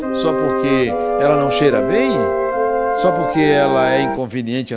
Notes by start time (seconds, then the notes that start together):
0.00 C4 G4 C5 D#5
0.85 B3 G#4 D5 F5
1.69 C4 G4 C5 E5
2.12 A#3
2.51 A3 C4 F5
2.96 D4
3.32 G3 A#4 G5
3.38 E4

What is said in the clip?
Só porque ela não cheira bem? Só porque ela é inconveniente